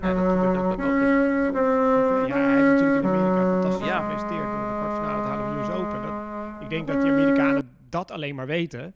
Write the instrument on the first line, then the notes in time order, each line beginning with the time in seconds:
bassoon
0.01 F#3
0.77 C#4
1.53 C4
2.29 C#4
3.02 F#3
3.80 G#3
6.86 C#4